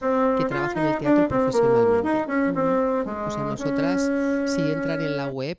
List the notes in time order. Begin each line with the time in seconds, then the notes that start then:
0.01 C4
0.50 F4
0.74 D#4
1.04 D4
1.29 C4
1.52 A#3
2.03 D#4
2.27 C#4
2.54 C4
3.05 G#3
3.58 C#4